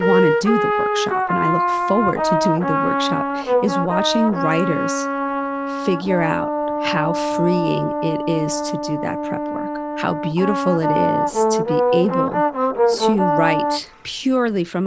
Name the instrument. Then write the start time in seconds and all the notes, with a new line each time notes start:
trombone
0.00 A#4
0.45 G#4
1.10 F#4
1.29 F4
2.17 D#4
2.61 C#4
3.45 B3
3.66 C#4
3.89 D#4
4.32 C#4
6.04 D4
10.38 C#4
10.81 D4
11.32 A3
11.65 B3
12.09 C4
12.31 D4
12.53 C4
12.75 A#3
12.97 A3
13.16 D4